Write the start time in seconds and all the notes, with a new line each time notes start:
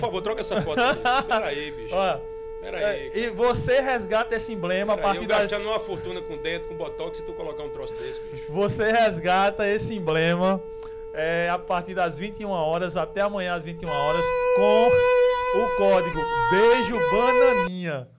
0.01 A4
13.86 B4
16.13 A#4
16.94 B4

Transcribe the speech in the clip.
favor, troca essa foto aí, bicho. Olha, Pera aí. É, e você resgata esse emblema a Pera aí, partir eu das. gastando uma fortuna com dentro, com botox, se tu colocar um troço desse, bicho. Você resgata esse emblema é, a partir das 21 horas até amanhã às 21 horas com o código Beijo Bananinha.